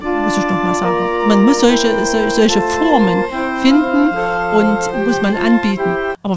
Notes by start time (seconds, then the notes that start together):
0.00 D4 F4 D5 A5
0.81 A#3 A#5
1.63 E4 C5 G5
2.44 A3 F4 A5
2.87 A#3
3.28 C4 E4 G5
3.69 F5
4.10 F3 A4
4.91 G4 G5
5.32 F4 A5
5.75 E4 G4 G5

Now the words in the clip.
muss ich noch mal sagen. Man muss solche, solche Formen finden und muss man anbieten. Aber